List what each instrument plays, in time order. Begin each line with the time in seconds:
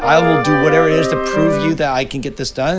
0.00 bassoon A#3, clarinet A#4, oboe D5, flute F5
0.21 clarinet G#4
0.42 bassoon B3, clarinet G4, flute G5
0.67 flute F5
0.87 bassoon C4, flute D#5
1.09 oboe C5
1.31 bassoon G3, flute D5
1.51 oboe B4